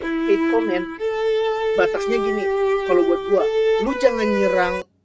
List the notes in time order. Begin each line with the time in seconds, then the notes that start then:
0.02 E4
0.98 A4
1.94 G4
3.37 A4
3.87 B4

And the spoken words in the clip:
hate comment batasnya gini kalau buat gua lu jangan nyerang